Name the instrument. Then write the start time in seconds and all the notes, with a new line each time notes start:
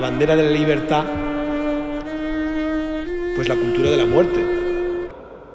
viola
0.00 D#4
1.03 D4
2.04 D#4
3.06 F4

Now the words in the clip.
bandera de la libertad, pues la cultura de la muerte,